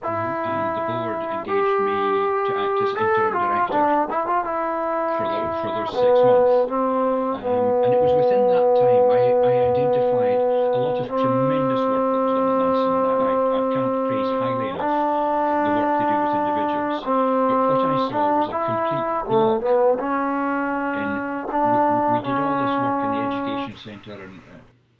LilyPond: \new Staff \with { instrumentName = "trombone" } { \time 4/4 \tempo 4 = 81 e'2 g'2 | a'8 f'8 d'8 e'16 f'16 e'2 | b4 c'4 b2~ | b2. c'4~ |
c'1 | d'2. c'4~ | c'8 d'8 e'4 a8 b8 cis'4~ | cis'4 d'4 cis'2 | }